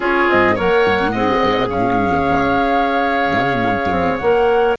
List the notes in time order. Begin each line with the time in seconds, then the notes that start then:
0.00 C#4 F4 G#4 C#5
0.28 C4 D#5
0.55 A#3 A#4 C#5 F#5
1.11 C4 G#4 D#5
1.68 C#4 C#5 F5
3.91 C4
4.18 A#3 A#4 F#5